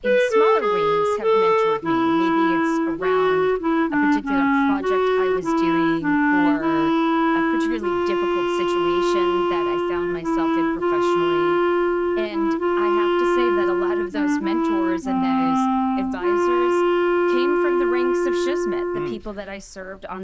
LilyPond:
\new Staff \with { instrumentName = "clarinet" } { \time 4/4 \tempo 4 = 100 b'8 a'8 gis'4 a'4 e'4~ | e'4 fis'4 e'8 d'8 cis'4 | fis'4 e'4 d'4 e'4~ | e'4 f'2.~ |
f'4 e'4 f'2~ | f'8 e'8 f'2~ f'8 d'8 | e'4 c'2 f'4~ | f'1 | }